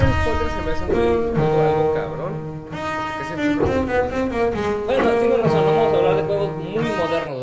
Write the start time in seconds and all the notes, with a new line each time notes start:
0.00 D#4
0.93 A#3
1.36 D#3
2.73 D#4
3.37 D4
3.66 C4
3.87 B3
4.10 C4
4.30 A#3
4.53 G#3
5.01 A#3
5.45 D#3
6.82 D#4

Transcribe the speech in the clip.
a haber spoilers se me hace muy algo, algo cabrón. Porque acá siempre, hablamos de juegos viejos. Bueno, tienes razón, no vamos a hablar de juegos muy modernos,